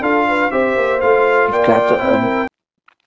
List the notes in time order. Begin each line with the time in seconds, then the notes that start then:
0.00 D4 F4 A4 F5
0.28 B4
0.51 C4 G4 C5 E5
0.77 A#3
1.00 A3 F4 F5
1.51 A#3 D5 G5
1.98 C4 E4 C5
2.23 A#4